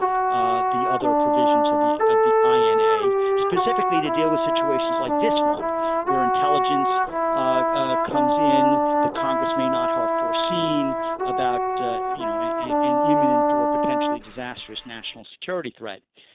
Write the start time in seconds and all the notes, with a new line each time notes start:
0.00 F#4
1.01 D4
1.99 A4
3.00 G4
3.55 F#4
4.05 E4
5.07 D4
5.58 E4
6.06 F#4
7.08 E4
8.11 D4
9.15 E4
11.18 F#4
12.18 E4
12.67 D4